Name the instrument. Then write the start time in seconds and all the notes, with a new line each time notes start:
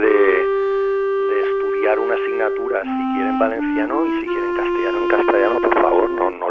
clarinet
0.00 G4
2.82 C4
3.53 D4
3.88 E4
4.24 F4